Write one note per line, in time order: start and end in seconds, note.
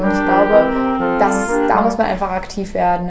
0.00 0.24 G3
0.00 0.50 D4
0.00 0.98 G4
0.00 0.99 A#4
0.25 0.47 F3
0.47 0.71 E3
0.47 1.47 C4
0.73 0.97 C3
0.98 1.22 F3
0.98 1.96 F4
0.98 1.48 A4
1.22 1.46 G3
1.46 1.70 A#3
1.46 1.72 D4
1.46 1.71 G4
1.71 1.96 G3
1.71 1.96 A#3
1.71 1.82 A4
1.82 1.94 A#4